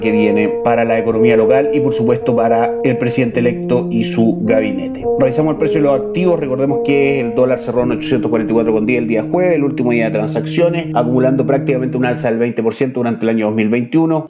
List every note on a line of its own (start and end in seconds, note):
0.01 1.12 A#3
1.12 2.20 A3
2.20 3.31 A#3
3.33 4.44 F3
4.44 5.00 C4
5.02 5.56 A#3
5.56 6.67 G#3
6.67 7.78 A#3
7.80 12.24 D#3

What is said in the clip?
que viene para la economía local y por supuesto para el presidente electo y su gabinete. Revisamos el precio de los activos. Recordemos que el dólar cerró en 844,10 el día jueves, el último día de transacciones, acumulando prácticamente un alza del 20% durante el año 2021.